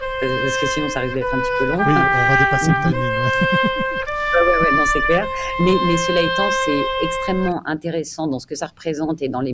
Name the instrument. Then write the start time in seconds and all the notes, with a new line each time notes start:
oboe
0.00 C5
1.20 B4
1.77 G4
2.92 C5
4.06 D5
5.20 C5